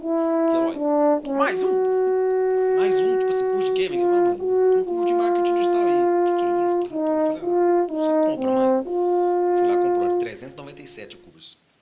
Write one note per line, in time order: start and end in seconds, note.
0.00 0.73 E4
0.74 1.22 D4
1.23 1.46 C#4
1.46 3.88 F#4
3.89 4.37 F4
4.39 4.85 F#4
4.85 6.90 F4
6.90 7.39 D#4
7.41 7.88 F4
7.88 8.36 D#4
8.36 8.84 C4
8.85 10.30 F4